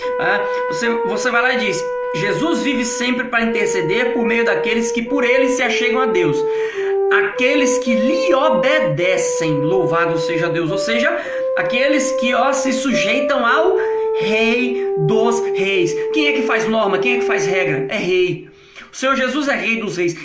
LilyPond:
\new Staff \with { instrumentName = "horn" } { \time 4/4 \tempo 4 = 107 b'4. ais'8 b'2~ | b'2 ais'2~ | ais'4 b'4 a'2 | g'4 b'4 c''2 |
b'2. d''4 | c''2. d''4 | a'2 g'2 | a'2 g'2 | }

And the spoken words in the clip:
é, você, você vai lá e diz: Jesus vive sempre para interceder por meio daqueles que por ele se achegam a Deus. Aqueles que lhe obedecem, louvado seja Deus. Ou seja, aqueles que ó, se sujeitam ao Rei dos Reis. Quem é que faz norma? Quem é que faz regra? É rei. O Senhor Jesus é rei dos reis.